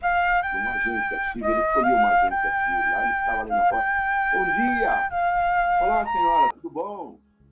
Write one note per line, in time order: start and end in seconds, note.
0.01 0.42 F5
0.42 1.35 G5
1.41 1.83 D#5
1.83 2.29 F5
2.29 3.46 G5
3.49 3.71 F5
3.71 5.10 G5
5.10 6.03 F5
6.04 6.51 A#5